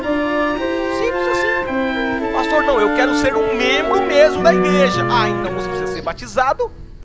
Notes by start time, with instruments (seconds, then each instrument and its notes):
0.00 tuba D4, cello F4, flute D5, oboe A#5
0.57 tuba E4, cello G4, flute C5
1.08 cello F4, tuba F4, oboe A5
1.66 tuba C4, cello E4, oboe G5
1.94 flute A#4
2.19 tuba C#4, flute A4, oboe A5
2.73 tuba D4, cello D4, oboe F5
3.29 tuba A3, cello C#4, oboe E5
3.58 flute G4
3.83 tuba A#3, flute F#4
4.37 cello F#3, tuba B3, oboe D5
4.91 tuba B2, cello G#3, flute F4
5.46 tuba F#3, cello A#3, flute F#4, oboe C#5